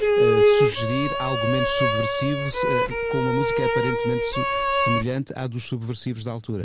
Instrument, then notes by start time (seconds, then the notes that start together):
violin
0.00 G#4
0.74 C#5
2.53 B4
2.89 A#4
4.32 C#5